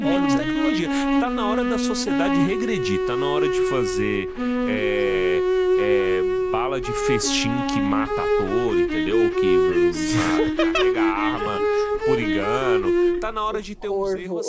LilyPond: \new Staff \with { instrumentName = "viola" } { \time 4/4 \tempo 4 = 145 cis'4 dis'4 cis'4 b4~ | b4 cis'4 fis'2~ | fis'2~ fis'8 b4 fis'8~ | fis'1~ |
fis'8 gis'4 cis'2 gis'8~ | gis'8 fis'8 f'8 dis'8 f'8 fis'4 f'8 | dis'4. e'8 fis'8 e'8 dis'8 gis'8~ | gis'4 a'8 dis'8 gis'8 fis'8 f'4 | }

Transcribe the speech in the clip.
menos Olha. tecnologia. Tá na hora da sociedade regredir. Tá na hora de fazer é, é, bala de festim que mata ator, entendeu? Que carrega arma por engano. Tá na hora de ter uns Corvo. erros